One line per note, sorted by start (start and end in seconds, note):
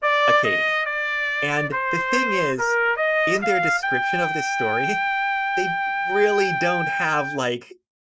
0.02 0.44 D5
0.44 0.85 D#5
0.85 1.70 D5
1.71 2.56 C5
2.58 2.96 A#4
2.96 3.38 D#5
3.41 3.81 F5
3.81 7.43 G5